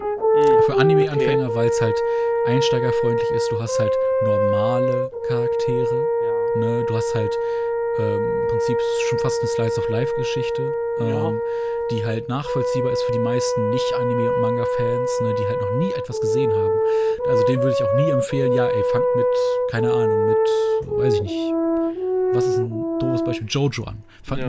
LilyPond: \new Staff \with { instrumentName = "horn" } { \time 4/4 \tempo 4 = 82 gis'16 a'8. g'8 a'8 ais'2~ | ais'4 c''2 ais'4~ | ais'1~ | ais'1~ |
ais'4 b'2.~ | b'2 a'4. b'8 | cis''4 b'2 a'4~ | a'8 gis'8 e'4 fis'4 e'4 | }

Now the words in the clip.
Mhm. Für Anime-Anfänger, weil es halt einsteigerfreundlich ist. Du hast halt normale Charaktere. Ja. Ne? Du hast halt ähm, im Prinzip schon fast eine Slice-of-Life-Geschichte, Ja. ähm, die halt nachvollziehbar ist für die meisten Nicht-Anime- und Manga-Fans, ne? die halt noch nie etwas gesehen haben. Also denen würde ich auch nie empfehlen, ja, ey, fangt mit, keine Ahnung, mit, weiß ich nicht, was ist ein doofes Beispiel, Jojo an. Fangt Ja.